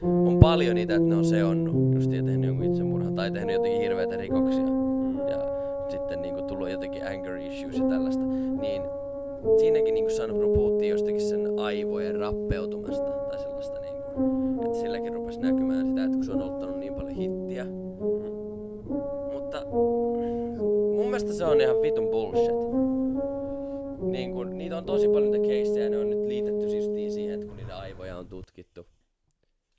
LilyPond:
\new Staff \with { instrumentName = "tuba" } { \time 4/4 \tempo 4 = 70 f4 e4 c4 f4 | ais4 c'4 cis'2~ | cis'4 c'4 cis'4 a4 | gis2. cis'4~ |
cis'8 c'8 ais4 c'4 cis'4 | fis4 gis4 cis'4 ais4 | gis4 a4 ais8 c'8 cis'4 | fis4 gis2. | }